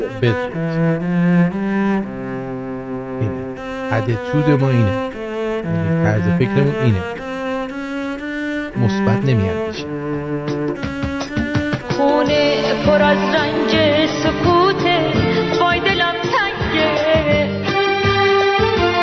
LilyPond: \new Staff \with { instrumentName = "cello" } { \time 4/4 \tempo 4 = 117 c'8 b8 e4 f4 g4 | c2. c'4 | b4 c'4 a4 e4 | f8 g8 a8 ais8 c'4 cis'4 |
d'4 g4 a4 d4~ | d4 cis'4 d'4 b4 | a4 g4 a4 d4~ | d1 | }